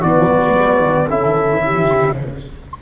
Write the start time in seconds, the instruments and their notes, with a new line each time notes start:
0.00 tuba B3, trombone F#4, horn B4, trumpet D5
1.09 tuba C#4, trombone E4, horn A4, trumpet E5
1.64 horn G4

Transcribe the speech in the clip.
We worked together on both music and lyrics.